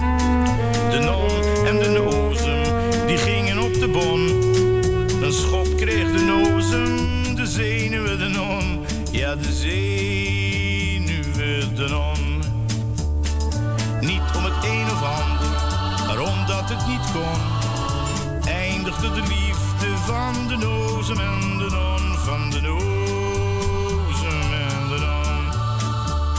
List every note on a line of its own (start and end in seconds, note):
0.00 0.58 B3
0.58 1.17 A#3
1.18 2.34 G#3
2.34 3.52 A#3
3.54 5.88 F#4
5.88 7.05 E4
7.05 23.52 D4